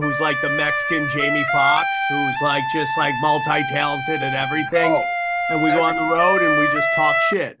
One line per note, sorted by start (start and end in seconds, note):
0.01 1.18 D5
1.18 1.47 E5
1.47 1.76 F5
1.76 2.35 G5
2.35 3.52 A5
3.52 4.70 G5
4.74 6.18 F5
6.18 6.75 D5
6.75 7.33 E5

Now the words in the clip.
who's like the Mexican Jamie Foxx, who's like just like multi-talented at everything. Oh, and we go on the road and we just talk shit,